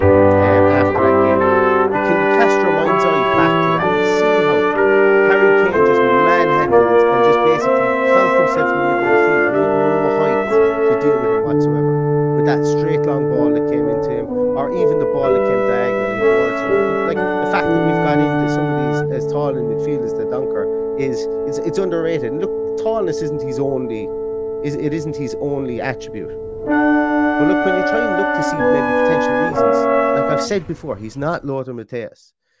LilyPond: <<
  \new Staff \with { instrumentName = "trumpet" } { \time 4/4 \tempo 4 = 63 g'4. a'8 b'4 cis''4 | d''4 ais'4 c''4 d''4 | e''4 f''4 e''2 | fis''1 |
e''2 fis''2 | e''1~ | e''1 | fis''2 gis''4 e''4 | }
  \new Staff \with { instrumentName = "horn" } { \time 4/4 d'4 e'8 fis'8 g'2 | a'4 g'4 f'2 | c''4 f'4 ais'4 a'4~ | a'2. b'4~ |
b'4 a'2.~ | a'1~ | a'1~ | a'2 b'4 cis''4 | }
  \new Staff \with { instrumentName = "trombone" } { \time 4/4 b4 c'4 d'4 e'4 | d'2 c'4 ais4 | c'4. d'4. cis'4 | d'1~ |
d'4 cis'4 d'2 | cis'1~ | cis'1 | d'2. cis'4 | }
  \new Staff \with { instrumentName = "tuba" } { \time 4/4 g,4 g2 fis8 e8 | fis4 g4 a4 ais4~ | ais4. a8 g4 a4 | d2 d'8 cis'8 b8 a8 |
g4 a8 g8 fis8 e8 d4 | a1~ | a1 | d'4 cis'4 b4 ais4 | }
>>